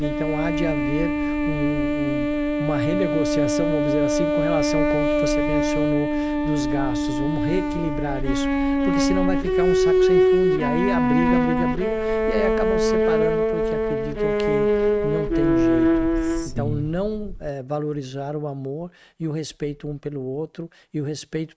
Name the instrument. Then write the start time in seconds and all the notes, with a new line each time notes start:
viola
0.00 D4
8.24 C#4
9.45 F#4
10.58 B3
11.79 A3
14.15 G#3
15.30 E3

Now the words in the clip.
Então há de haver um, um, uma renegociação, vamos dizer assim, com relação com o que você mencionou dos gastos. Vamos reequilibrar isso, porque senão vai ficar um saco sem fundo. E aí a briga, briga, briga, e aí acabam se separando porque acreditam que não tem jeito. Sim. Então não é, valorizar o amor e o respeito um pelo outro e o respeito